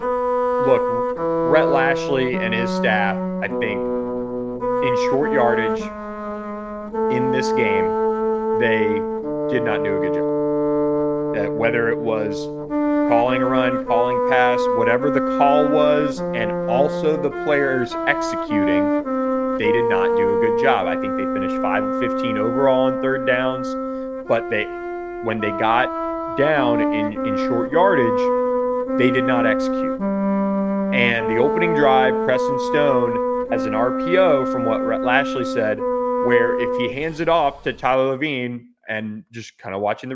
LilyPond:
\new Staff \with { instrumentName = "bassoon" } { \time 4/4 \tempo 4 = 52 b4 e4 fis4 b,4 | b8 a8 gis4 a2 | d2. d'8 c'8 | b4 c'4 f4 f'8 e'8 |
d'8 c'8 ais4 c'2~ | c'4 f'4 e'4 d'8 c'8 | b4 c'4 g4 a4 | b4 c'2 b4 | }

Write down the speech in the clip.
look, Rhett Lashlee and his staff, I think, in short yardage in this game, they did not do a good job. That whether it was calling a run, calling pass, whatever the call was, and also the players executing, they did not do a good job. I think they finished 5 of 15 overall on third downs, but they when they got down in in short yardage, they did not execute. And the opening drive, Preston Stone has an RPO from what Lashlee said, where if he hands it off to Tyler Lavine and just kind of watching the